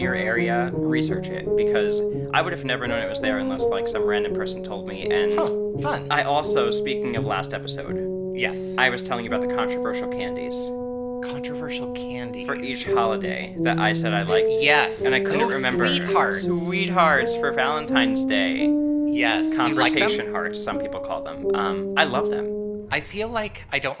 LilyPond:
\new Staff \with { instrumentName = "tuba" } { \time 4/4 \tempo 4 = 84 fis8 f8 dis8 fis8 gis4 cis4 | cis'8 c'8 ais8 gis8 fis4 gis4 | cis4 gis4 cis4 fis4~ | fis4 b2.~ |
b2 g8 fis8 e4 | a4 g4 f8 g8 f4 | ais4 c'4 d'4 dis'4 | gis4 cis'4 g4 gis4 | }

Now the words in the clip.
your area, research it because I would have never known it was there unless like some random person told me. And huh. Fun. I also, speaking of last episode, yes. I was telling you about the controversial candies Controversial candies for each holiday that I said I liked. Yes. And I couldn't Oh, remember. Sweethearts. Sweethearts for Valentine's Day. Yes. You like? Conversation hearts, some people call them. Um, I love them. I feel like I don't